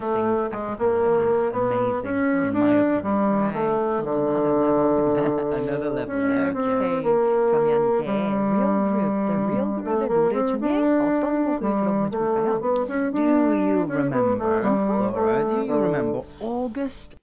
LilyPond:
\new Staff \with { instrumentName = "bassoon" } { \time 4/4 \tempo 4 = 119 a4 gis8 ais4. b4 | cis'4 d'4 g4 a4 | d1 | cis'4 c'4 ais2 |
g2.~ g8 a8 | ais8 c'8 d'2 g4 | a4 b8 cis'8 d'4. cis'8 | b8 a8 g4 a4 d4 | }